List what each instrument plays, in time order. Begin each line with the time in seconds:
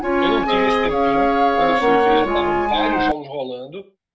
0.00 bassoon C#4, clarinet F4, oboe C#5, flute G#5
0.44 bassoon C4, clarinet G#4, oboe D#5
0.89 bassoon C#4, oboe C#5, flute F5
1.58 bassoon C4
1.78 bassoon A#3, clarinet C#4, flute F#5
2.05 clarinet D#4
2.24 bassoon G#3, clarinet F4, flute G#5
2.72 clarinet D#4, oboe C5
2.93 flute F#5